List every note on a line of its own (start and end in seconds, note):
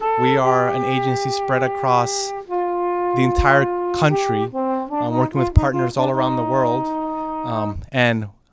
0.00 0.40 A4
0.40 2.44 G4
2.45 4.07 F4
4.07 4.48 G4
4.50 4.88 C4
4.88 5.09 D4
5.09 5.29 D#4
5.31 5.51 F4
5.52 5.69 D#4
5.69 5.90 F4
5.93 6.11 D4
6.11 7.74 D#4